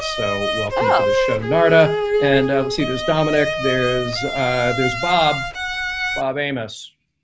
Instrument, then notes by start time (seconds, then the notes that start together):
violin
0.00 D#5
0.70 C5
1.41 G#4
2.78 D#5
4.14 F5
5.54 F#5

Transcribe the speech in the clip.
So welcome Oh. to the show, Narda. And uh, let's see, there's Dominic. There's uh, there's Bob, Bob Amos.